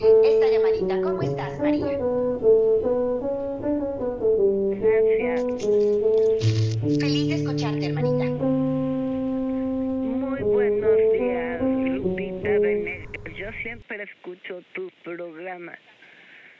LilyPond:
\new Staff \with { instrumentName = "tuba" } { \time 4/4 \tempo 4 = 150 a2 fis4 cis4 | d'8 cis'8 b4 a4 b4 | cis'4 d'8 cis'8 b8 a8 g4 | a4 b4 gis4 a4 |
a,4 d2. | b4 c'2.~ | c'2 gis4 a4 | b4 c'4 fis4 gis4 | }